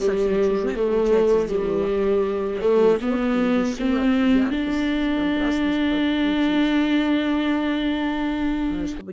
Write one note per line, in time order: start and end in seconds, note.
0.00 0.74 G3
0.75 1.49 A3
1.49 2.61 G3
2.61 2.98 A3
3.01 3.76 B3
3.79 4.50 C4
4.50 9.00 D4